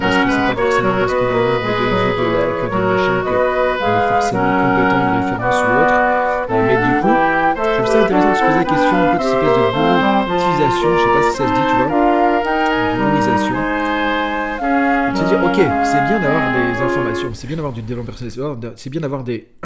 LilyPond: <<
  \new Staff \with { instrumentName = "flute" } { \time 4/4 \tempo 4 = 111 fis''4 cis''4 dis''2 | cis''2 dis''4 f''4 | fis''2 d''2 | e''8 fis''8 g''4 e''4 fis''4 |
g''8 f''8 e''4 f''8 g''8 a''4 | ais''4 a''4 f''4 g''8 gis''8 | ais''4 gis''2 f''4 | dis''8 f''16 fis''16 f''4 dis''8 cis''4. | }
  \new Staff \with { instrumentName = "oboe" } { \time 4/4 ais'8 b'8 cis''8 ais'8 b'2~ | b'4 ais'4 b'2 | ais'2 fis'2 | a'4 g'4 c''8 b'8 a'4 |
b'4 c''2. | d''4 c''4 ais'2~ | ais'4 c''2 gis'4 | ais'4 gis'2. | }
  \new Staff \with { instrumentName = "clarinet" } { \time 4/4 cis'4 fis'2 gis'4~ | gis'4 fis'2 gis'4 | cis'2 b2 | c'8 d'8 e'4 a'8 g'8 fis'8 e'8 |
d'4 g'4 c'4 f'4~ | f'4 dis'4 f'4 dis'4~ | dis'2. cis'4~ | cis'2 c'4 f'4 | }
  \new Staff \with { instrumentName = "bassoon" } { \time 4/4 fis8 gis8 ais8 fis8 b8 ais8 gis8 fis8 | e4 fis4 b4 gis4 | fis2 b2 | a4 e4 a4 d'8 c'8 |
b4 c'8 ais8 a8 g8 f4 | ais4 c'4 d'4 dis'4 | g4 gis2 cis'4 | fis4 gis2 cis4 | }
>>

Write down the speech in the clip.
parce que c'est pas forcément parce qu'on a un nombre de vues, de likes, de machin, que on est forcément compétent, une référence ou autre. Euh, mais du coup, je trouve ça intéressant de se poser la question un peu de cette espèce de gouroutisation, je sais pas si ça se dit, tu vois, gourouisation. Et de se dire, ok, c'est bien d'avoir des informations, c'est bien d'avoir du développement personnel, c'est bien d'avoir des,